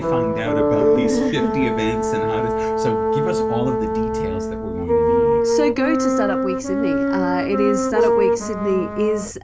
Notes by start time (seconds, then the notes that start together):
0.00 E3
0.43 D3
1.33 A3
4.86 A#3
5.74 C4
6.62 C#4
7.50 C4
7.93 A#3
8.39 G#3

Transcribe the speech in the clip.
find out about these 50 events and how to. So, give us all of the details that we're going to need. So go to Startup Week Sydney. Uh, it is Startup Week Sydney is